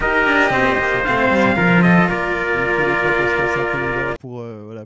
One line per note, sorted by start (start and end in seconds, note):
0.00 0.26 D#4
0.00 1.02 G4
0.00 0.52 A#4
0.00 1.04 D#5
0.26 0.50 D4
0.50 0.76 C4
0.50 1.56 C5
0.79 1.05 A#3
1.04 1.30 A3
1.04 1.56 C4
1.04 1.82 F5
1.30 1.56 G3
1.56 2.08 F3
1.56 4.16 F4
1.56 1.82 A#4
1.82 2.09 A4
1.82 2.08 D#5
2.09 4.16 A#3
2.09 4.16 A#4
2.09 4.16 D5